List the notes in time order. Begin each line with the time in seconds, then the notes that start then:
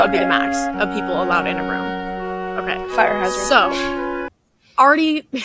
0.00 C#4 G#4 F5
0.72 F#3 A#4 F#5
2.15 F#4
2.87 B3 D#5 G#5
3.56 C#4 F4 C#5
3.96 B4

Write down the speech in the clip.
would be the max of people allowed in a room. Okay. Fire hazard. So, already,